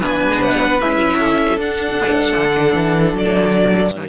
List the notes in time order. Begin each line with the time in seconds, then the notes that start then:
0.00 B3 D4 B4 G#5
0.42 F#5
0.80 C#4 E4 E5
1.19 A4
1.57 D4 F#5
2.36 D3
2.74 E3
3.12 F#3 D5